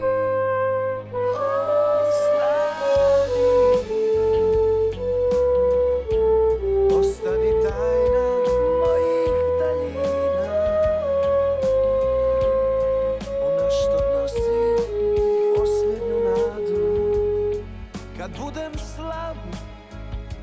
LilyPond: \new Staff \with { instrumentName = "horn" } { \time 4/4 \tempo 4 = 109 c''2 b'8 cis''8 d''4~ | d''4 cis''4 b'4 a'4~ | a'4 b'2 a'4 | g'4 a'4 b'2~ |
b'2 cis''4 dis''4 | cis''4 c''2. | cis''2 ais'4 gis'4~ | gis'4 ais'4 gis'2 | }